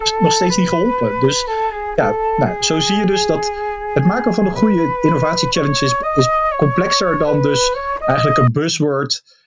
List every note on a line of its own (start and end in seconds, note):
0.00 0.49 A4
0.49 1.47 B4
1.47 1.71 A4
1.71 1.95 G#4
1.98 2.46 A4
2.46 4.54 G#4
4.54 5.53 B4
5.54 6.02 C#5
6.02 6.51 D#5
6.51 7.25 C#5
7.26 7.74 B4
7.74 7.99 C#5
8.00 8.47 D#5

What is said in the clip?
nog steeds niet geholpen. Dus ja, nou, zo zie je dus dat het maken van een goede innovatie-challenge is, is complexer dan dus eigenlijk een buzzword